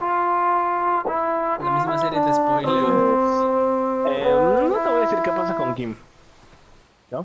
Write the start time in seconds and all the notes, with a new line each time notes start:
0.00 F4
1.07 E4
1.61 F4
1.87 E4
2.12 D4
2.62 C4
4.22 B3
4.73 E4